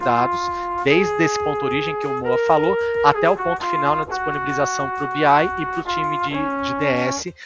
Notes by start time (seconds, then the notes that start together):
0.00 F4
0.89 G#4
2.24 A#4
3.14 G#4
3.38 F#4
3.61 F4
4.10 F#4
5.86 F4
6.32 C#4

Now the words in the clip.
dados, desde esse ponto origem que o Moa falou, até o ponto final na disponibilização para o BI e para o time de, de DS